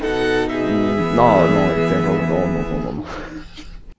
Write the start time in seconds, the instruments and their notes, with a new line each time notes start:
0.00 cello B2, viola D#4, violin A4 F#5
0.48 violin G#4 E5
0.96 cello E3, viola B3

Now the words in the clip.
Mm, no, no, el terror, no, no, no, no, no.